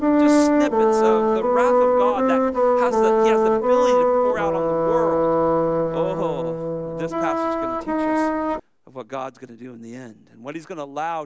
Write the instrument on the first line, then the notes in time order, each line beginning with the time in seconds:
bassoon
0.00 D4
0.70 A3
1.40 B3
2.15 C4
2.53 B3
2.90 A3
3.61 B3
4.36 E3
7.10 E4
7.86 D#4